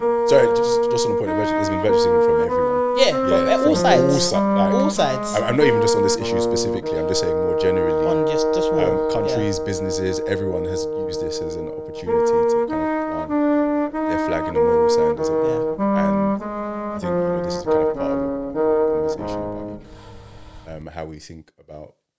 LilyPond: \new Staff \with { instrumentName = "bassoon" } { \time 4/4 \tempo 4 = 97 ais2 dis'4 ais4 | b4 c'4 f4 g4 | gis4 ais4 ais,4 dis4~ | dis1~ |
dis2.~ dis8 ais8~ | ais8 dis'4 d'4 dis'4 ais8~ | ais8 dis4 g4 gis4 f8~ | f8 dis8 cis4 dis4 gis,4 | }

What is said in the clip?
Sorry, just just on the point of virtue, there's been virtue signaling from everyone. Yeah, yeah from uh, all sides. All, si- like, All sides I- I'm not even just on this issue specifically. I'm just saying more generally. on just just war. um, countries, businesses, everyone has used this as an opportunity to kind of plant their flag in the moral sand, as it were. Yeah. And I think you know this is kind of part of a, a broader conversation about you know um, how we think about